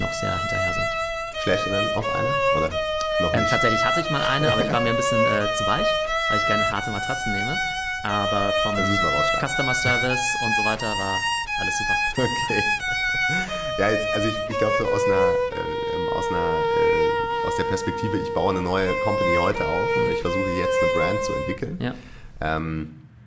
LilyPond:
\new Staff \with { instrumentName = "violin" } { \time 4/4 \tempo 4 = 89 e''2 dis''4 cis''4 | dis''4 e''4 dis''4 cis''4 | dis''4 e''4 fis''2 | dis''4 e''4 fis''4 gis''4 |
ais''4 gis''4 ais''8 gis''8 fis''4 | dis''4. cis''8 b'4 ais'4~ | ais'1 | c''4 ais'4 c''2 | }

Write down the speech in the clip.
noch sehr hinterher sind. Schläfst du denn auf einer oder noch ähm, nicht? Ähm, tatsächlich hatte ich mal eine, aber die war mir ein bisschen äh, zu weich, weil ich gerne harte Matratzen nehme. Aber vom Customer Service und so weiter war alles super. Okay. Ja, jetzt, also ich, ich glaube so aus einer, äh, ähm, aus einer, äh, aus der Perspektive, ich baue eine neue Company heute auf mhm. oder ich versuche jetzt eine Brand zu entwickeln. Ja. Ähm,